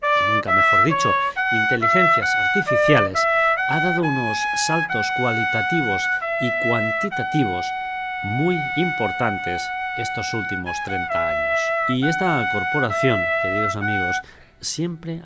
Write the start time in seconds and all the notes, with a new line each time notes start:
0.02 D5
0.46 E5
0.89 C#5
1.35 F#5
1.81 E5
2.21 F#5
2.66 D5
3.14 E5
3.56 F#5
4.02 G#5
4.88 F#5
6.20 E5
7.10 F#5
10.65 G#5
10.88 F#5
11.09 E5
12.01 F#5
12.88 E5
13.80 F#5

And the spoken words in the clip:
y nunca mejor dicho, inteligencias artificiales, ha dado unos saltos cualitativos y cuantitativos muy importantes estos últimos 30 años. Y esta corporación, queridos amigos, siempre